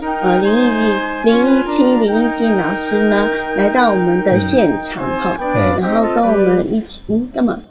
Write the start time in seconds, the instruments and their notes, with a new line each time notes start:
0.00 bassoon D#4, clarinet D#4, oboe A#4, flute G5
0.42 bassoon G#3, oboe C5, flute G#5
1.25 bassoon C#4, clarinet F4, oboe C#5
1.46 oboe B4
1.64 bassoon D4, oboe A#4, flute A#5
2.07 clarinet D#4, bassoon D#4, flute G5
2.90 bassoon D#3
4.53 bassoon D#4
4.97 bassoon C4, oboe C5, flute G#5
5.37 bassoon B3, clarinet D4, oboe D5, flute G5
5.57 flute F5
5.80 bassoon C4, clarinet D#4, oboe G4, flute D#5
6.00 clarinet F4, oboe A4
6.21 bassoon G3, clarinet G4, oboe B4, flute D5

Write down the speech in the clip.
呃林一林一七林一静老师呢来到我们的嗯现场哈、哎，然后跟我们一起嗯干嘛？